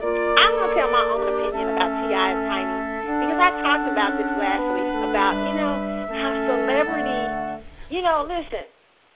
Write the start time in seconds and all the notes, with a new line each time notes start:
0.00 A#3 F4 D5
0.37 A4
0.55 C#5
0.77 D5
1.13 D4 G4
1.51 A3 C#4 A4 E5
3.03 D4 F#5
3.81 C#4
4.54 B3 B4
4.92 A3
5.30 G3 E5
6.07 A3 C#4 A4
6.83 D3 A3 F#5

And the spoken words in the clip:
I'm gonna tell my own opinion about T.I. and Tiny because I talked about this last week about you know how celebrity, you know, listen,